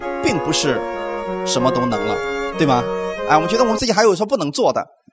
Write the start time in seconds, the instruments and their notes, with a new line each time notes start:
0.00 bassoon C#4, horn F4, flute G#4, violin C#5
0.32 bassoon B3
0.61 bassoon A#3, flute A#4
0.93 bassoon G#3
1.24 bassoon F#3, horn F#4
1.57 bassoon F3, flute C5
1.88 bassoon D#3, horn G#4, flute C#5, violin F5
2.21 bassoon C#3
2.52 bassoon F#3, horn A#4, violin D#5
3.16 bassoon G#3, horn G#4, flute C5
3.48 horn F#4
3.67 horn G#4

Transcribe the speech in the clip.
并不是什么都能了，对吗？哎，我们觉得我们自己还有说不能做的，